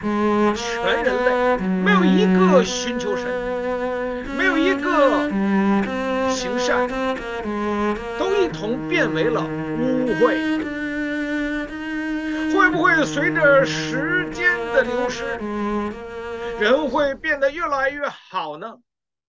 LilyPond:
\new Staff \with { instrumentName = "cello" } { \time 4/4 \tempo 4 = 113 gis4 ais4 b4 fis4~ | fis4 b2. | cis'4 d'4 g4 c'4 | b4 c'8 ais8 gis4 ais4 |
dis2. dis'4 | d'2 dis'2 | dis2. ais4 | b8 ais8 gis4 ais2 | }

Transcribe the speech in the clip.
全人类没有一个寻求神的，没有一个行善的，都一同变为了污秽。会不会随着时间的流失，人会变得越来越好呢？